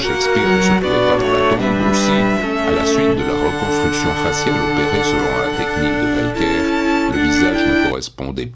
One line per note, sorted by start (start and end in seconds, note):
0.00 0.42 A#3
0.00 0.79 F#4
0.00 0.81 A#4
0.00 0.80 F#5
0.42 0.81 F#3
0.81 1.21 B3
0.81 2.41 D4
0.81 1.59 F#4
0.81 1.19 D5
1.19 1.58 A3
1.19 1.58 C#5
1.58 2.37 G3
1.58 2.38 B4
1.58 3.18 E5
2.41 3.17 A3
2.41 3.16 C#4
2.41 7.92 A4
3.16 5.53 D3
3.16 6.32 D4
3.16 6.34 F#5
5.55 6.34 D4
6.34 7.14 C#4
6.34 7.13 E4
6.34 7.12 A5
7.12 7.50 D4
7.12 7.92 D4
7.12 7.51 F#5
7.50 7.89 E4
7.50 7.92 G5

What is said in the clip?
Shakespeare ne se trouvait pas dans la tombe, ou si, à la suite de la reconstruction faciale opérée selon la technique de Velker, le visage ne correspondait